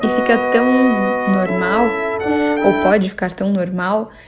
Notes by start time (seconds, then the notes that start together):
0.00 B3 F#4 B4 D#5
1.44 C#4 E4 A4 E5
2.20 D4 F#5
2.56 E4 G5